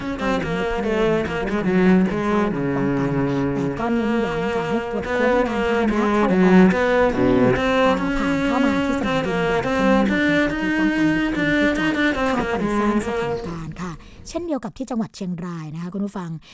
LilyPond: \new Staff \with { instrumentName = "cello" } { \time 4/4 \tempo 4 = 143 cis'8 c'8 ais4 a4 ais8 gis8 | fis4 gis4 cis2~ | cis4 ais2. | b4 ais4 gis4 fis4 |
b4 b,4 c'4 cis'4~ | cis'4. c'8 ais4 c'4 | d'4 dis'2 d'4 | dis'8 d'8 c'8 ais8 gis4 ais4 | }